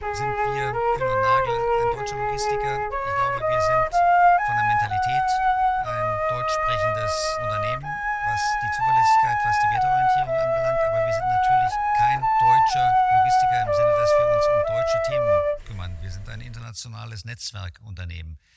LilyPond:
\new Staff \with { instrumentName = "flute" } { \time 4/4 \tempo 4 = 123 gis'4. ais'8 c''4 ais'4 | gis'2 cis''4 dis''4 | f''4 gis''4 fis''2 | dis''1 |
gis''2 a''4 gis''4 | fis''4 e''2 fis''4 | gis''4 a''4 fis''2 | d''2 e''4 d''4 | }